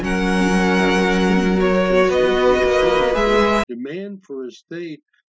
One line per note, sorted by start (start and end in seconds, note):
0.00 2.09 F#3
0.00 1.57 C#4
0.00 2.08 A#4
0.00 1.60 F#5
1.57 3.13 F#4
1.57 2.11 C#5
2.08 2.61 B3
2.08 3.64 B4
2.08 3.15 D#5
2.64 3.14 A#3
3.13 3.64 G#3
3.13 3.64 G#4
3.13 3.64 E5